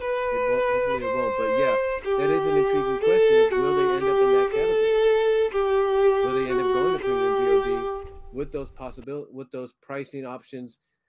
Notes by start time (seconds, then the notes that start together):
0.00 B4
1.01 C5
2.04 G4
3.01 A4
3.51 F#4
4.00 G4
4.51 A4
5.51 G4
6.49 F#4
7.02 G4